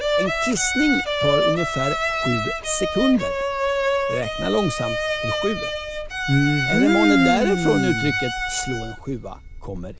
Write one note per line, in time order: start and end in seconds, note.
0.00 0.26 D5
0.26 0.52 E5
0.56 1.05 F#5
1.05 1.56 D5
1.56 2.61 E5
2.63 3.16 D#5
3.19 4.22 C#5
4.22 6.06 D#5
6.10 6.86 F#5
6.86 7.38 F5
7.40 8.98 F#5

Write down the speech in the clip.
En kissning tar ungefär sju sekunder. Räkna långsamt till sju. Är det månne därifrån uttrycket slå en sjua kommer